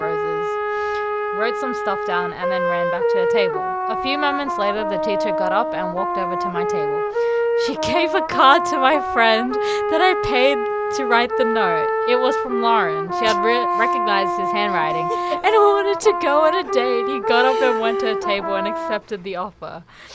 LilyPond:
\new Staff \with { instrumentName = "trombone" } { \time 4/4 \tempo 4 = 101 gis'1 | c''4 ais'4 fis'4. f'8 | dis'2 f'4 gis'4 | ais'4 dis'4 f'4 fis'4 |
gis'2. a'4~ | a'4 g'4 f'2~ | f'2 e'4 f'4 | g'4 a'4 g'8. f'16 e'4 | }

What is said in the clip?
roses. Wrote some stuff down and then ran back to her table. A few moments later, the teacher got up and walked over to my table. She gave a card to my friend that I paid to write the note. It was from Lauren. She had re- recognized his handwriting and wanted to go on a date. He got up and went to her table and accepted the offer.